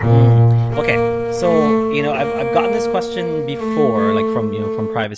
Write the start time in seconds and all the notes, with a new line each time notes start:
0.02 A#2
0.72 A#3
1.43 A3
2.16 A#3
3.60 A3